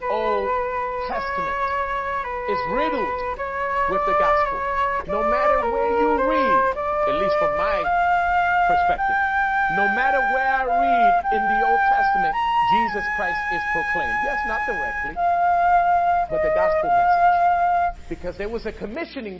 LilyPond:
\new Staff \with { instrumentName = "flute" } { \time 4/4 \tempo 4 = 107 b'2 cis''2 | b'2 cis''4 d''4 | cis''4 d''4 ais'4 c''4 | d''2 f''2 |
g''2. f''4 | g''2 ais''4 gis''4~ | gis''2. f''4~ | f''4 dis''4 f''2 | }